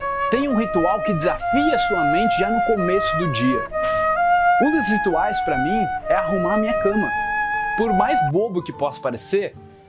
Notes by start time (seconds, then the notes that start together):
0.00 C#5
0.47 D#5
1.39 F5
2.76 D#5
3.21 C#5
3.71 D#5
4.16 F5
4.62 G#5
5.09 F#5
6.02 D#5
6.91 G#5
7.84 F#5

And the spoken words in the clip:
tenha um ritual que desafie a sua mente já no começo do dia. Um dos rituais para mim é arrumar a minha cama. Por mais bobo que possa parecer,